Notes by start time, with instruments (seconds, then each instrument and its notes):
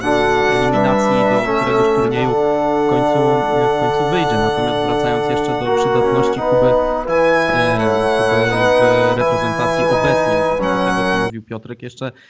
0.00 bassoon D3, trombone D4, horn F#4, violin F#5
0.72 bassoon G3, horn B4, violin E5
1.43 bassoon A3, trombone C#4, horn A4
2.10 bassoon D3, trombone D4, violin F#5
5.65 bassoon A#3, trombone F#4, horn F#4
6.02 trombone C#4
6.37 bassoon B3, trombone D#4, horn B4
7.06 bassoon E3, trombone E4, violin G#5
7.75 bassoon A3, horn C#5, violin F#5
8.48 bassoon B3, trombone D#4, horn B4
9.18 bassoon E3, trombone E4, violin G#5
9.90 trombone D#4
10.58 bassoon F#3, trombone C#4, violin F#5
10.96 horn A#4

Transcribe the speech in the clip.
eliminacji do któregoś turnieju w końcu, w końcu wyjdzie. Natomiast wracając jeszcze do przydatności Kuby E, Kuby w reprezentacji obecnie, do tego co mówił Piotrek, jeszcze